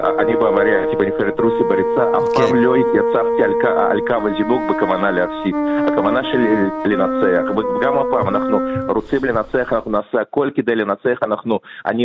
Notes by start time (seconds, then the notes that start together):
0.00 D#3
1.36 A#3
4.15 D#4
5.50 D4
6.21 D#4
6.89 C4
7.59 B3
8.26 C4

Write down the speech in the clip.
אני בעברי הייתי בנבחרת רוסיה בריצה, אף פעם כן. לא התייצבתי על, על קו הזינוק בכוונה להפסיד. הכוונה שלי לנצח, וגם הפעם אנחנו רוצים לנצח, אנחנו נעשה הכל כדי לנצח, אנחנו, אני